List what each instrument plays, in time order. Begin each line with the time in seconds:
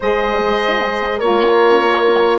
0.00 bassoon G#3, saxophone G#4, horn C5, oboe D#5
1.18 bassoon A#3, saxophone F4, horn A#4, oboe C#5